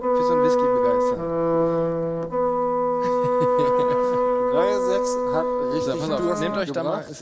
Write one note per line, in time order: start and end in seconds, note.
0.00 1.15 B3
1.16 2.29 E3
2.29 6.04 B3
6.06 6.63 G#3